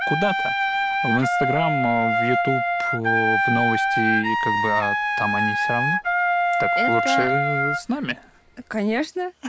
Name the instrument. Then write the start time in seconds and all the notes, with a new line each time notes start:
trumpet
0.00 G5
1.21 F5
3.03 G5
4.23 A#5
4.81 G#5
6.04 F5